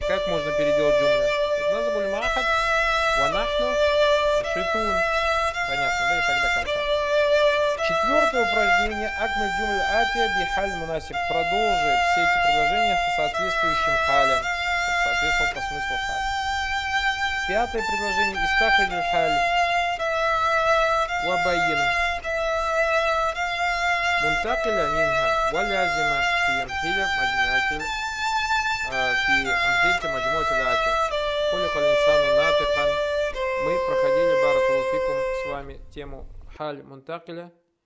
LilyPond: \new Staff \with { instrumentName = "violin" } { \time 4/4 \tempo 4 = 54 d''2 e''4 d''4 | e''4 f''4 d''4 e''8 f''8 | g''2 f''2 | e''4 f''4 g''2 |
a''8 g''8 f''4 e''4 f''4 | e''4 f''4 e''4 f''4 | g''4 a''4 g''8 f''8 e''4 | d''2 c''2 | }